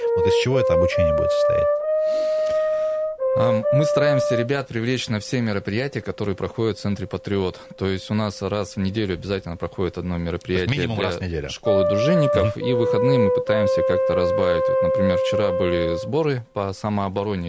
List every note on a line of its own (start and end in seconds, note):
0.00 0.45 A#4
0.50 0.91 C5
0.91 1.80 D5
1.80 3.15 D#5
3.18 3.62 C5
3.62 4.50 D5
4.50 11.64 C5
11.64 12.54 D5
12.60 13.46 B4
13.46 16.15 C5